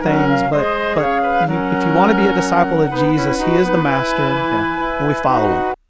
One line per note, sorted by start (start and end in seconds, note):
0.00 0.50 F#3
0.00 0.52 C#4
0.00 0.48 A#4
0.00 0.27 F#5
0.29 0.52 F5
0.52 0.97 G#3
0.52 1.49 G#4
0.52 0.97 C5
0.52 1.00 D#5
0.97 1.45 C#3
0.97 1.21 C#5
0.97 1.47 F5
1.22 1.46 B4
1.46 2.89 F#3
1.46 2.87 C#4
1.46 2.90 A#4
1.46 3.85 F#5
2.87 3.14 B3
2.87 3.11 D#4
2.87 5.74 B4
3.14 3.37 C#4
3.14 3.38 E4
3.37 3.61 D#4
3.37 3.63 F#4
3.61 3.85 B3
3.61 3.83 D#4
3.83 5.25 E4
3.83 4.32 E4
3.83 5.27 G#5
4.32 4.79 E3
4.79 5.26 E4
5.27 5.74 D#4
5.27 5.74 F#4
5.27 5.74 F#5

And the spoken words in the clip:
things, but but you if you want to be a disciple of Jesus, he is the master. Yeah. And we follow him.